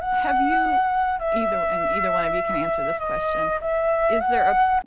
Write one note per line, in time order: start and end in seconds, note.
0.00 1.19 F#5
1.19 2.99 E5
2.99 3.59 D#5
3.60 4.20 E5
4.20 4.80 F#5